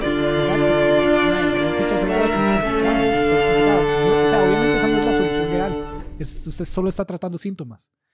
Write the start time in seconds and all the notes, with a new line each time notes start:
0.00 D3 D4 F4 D5
1.04 D4
1.58 A#3
2.06 A3 A#4 E5
2.34 G3
2.60 A3 C#4 A4
2.83 F5
3.11 D3 D4
3.86 F#5